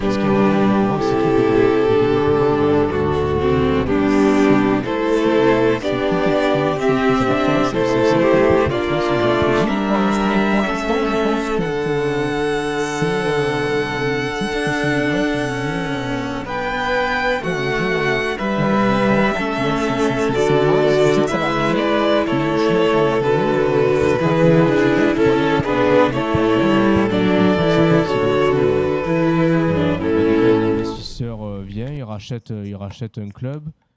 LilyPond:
<<
  \new Staff \with { instrumentName = "violin" } { \time 4/4 \tempo 4 = 62 b'4 a'2. | g'4 c''4 d''4 e''4 | c''4 d''4 e''2 | fis''1~ |
fis''4 g''4 fis''4 e''4~ | e''4 d''4 e''8 d''8 cis''4 | b'2 a'8 b'8 cis''4 | d''4 cis''8 b'4. a'4 | }
  \new Staff \with { instrumentName = "violin" } { \time 4/4 g'2. fis'4 | d'4 a'4 g'2 | a'8 g'8 f'4 ais'4 a'4~ | a'1~ |
a'4 b'4 fis'4 b'4 | a'2 b'4 a'4~ | a'4 gis'4 a'8 gis'8 a'4~ | a'2~ a'8 gis'8 e'4 | }
  \new Staff \with { instrumentName = "viola" } { \time 4/4 d'4 e'4 d'4. c'8 | b4 e'4 d'4 c'8 d'8 | e'4 d'2 cis'4 | d'1~ |
d'1 | cis'4 fis'4 e'2 | fis'4 e'4. d'8 e'4 | d'8 e'8 fis'4 e'8. d'16 cis'4 | }
  \new Staff \with { instrumentName = "cello" } { \time 4/4 g4 c4 d4 d,4 | g4 a4 b4 c'4 | a4 ais8 a8 g4 a4 | d2. d'4 |
cis'4 b4 a4 g4 | a4 d4 gis4 a4 | d4 e8 d'8 cis'8 b8 a8 g8 | fis8 e8 d4 e4 a,4 | }
>>